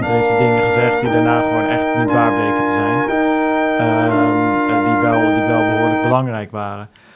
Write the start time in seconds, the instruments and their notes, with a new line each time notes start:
0.00 tuba A#3, trombone D4, horn A#4, trumpet F5
1.04 tuba D#4, trombone D#4, trumpet G5
2.03 tuba D4, trombone F4, trumpet G#5
3.08 tuba D#4, trombone D#4, trumpet G5
4.07 tuba D4, trombone F4, trumpet F5
5.12 trombone D#4, tuba D#4, trumpet G5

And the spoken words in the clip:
En toen heeft hij dingen gezegd die daarna gewoon echt niet waar bleken te zijn. Ehm, eh, die, wel, die wel behoorlijk belangrijk waren.